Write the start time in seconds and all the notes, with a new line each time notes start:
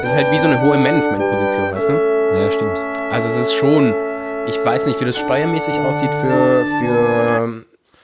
0.00 B3 D4 B4 G5
0.36 C4
0.58 D4 A4 F#5
1.16 G3 B4 G5
1.72 A3 C#4 A4 E5
5.13 D4 F#5
5.69 D3
6.28 D4 A5
6.82 B3 B4 G#5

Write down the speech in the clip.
es ist halt wie so eine hohe Managementposition, weißt du? Ja, stimmt. Also es ist schon, ich weiß nicht, wie das steuermäßig aussieht für, für,